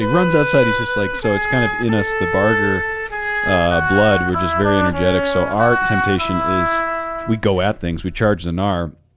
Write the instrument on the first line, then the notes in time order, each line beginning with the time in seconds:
oboe
0.00 B4
1.22 G#4
1.87 A4
3.10 G#4
3.69 F#4
4.32 E4
4.63 D4
4.92 C#4
5.58 F#4
6.17 E4